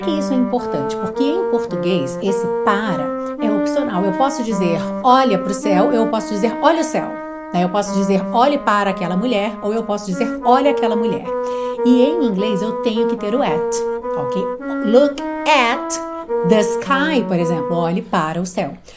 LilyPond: \new Staff \with { instrumentName = "bassoon" } { \time 4/4 \tempo 4 = 107 g4 a4 ais4 f4 | ais4 c'4 d'4 dis'4 | g4 c'4 d'4 dis'4~ | dis'2 g4 gis4~ |
gis2 cis'8 b8 ais4 | b4 ais4 b4 ais8 gis8 | ais4 b4 cis'4 dis'4 | e'4 ais4 fis4 b4 | }